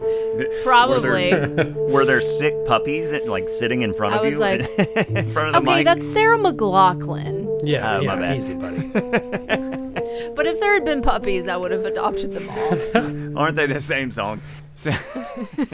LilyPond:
\new Staff \with { instrumentName = "tuba" } { \time 4/4 \tempo 4 = 139 a2 d2 | a1~ | a2.~ a8. a,16~ | a,8. d2.~ d16~ |
d8. g8 a8 b8 g8 c'4~ c'16~ | c'8. b4~ b16 c'4 ais4 | a4 ais4 b4 a4 | g4 a4 d2 | }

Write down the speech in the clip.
Probably. Were there, were there sick puppies like sitting in front I of was you like- in front of the okay, mic? that's Sarah McLachlan. Yeah, Oh, my yeah, bad. easy, buddy. But if there had been puppies, I would have adopted them all. Aren't they the same song?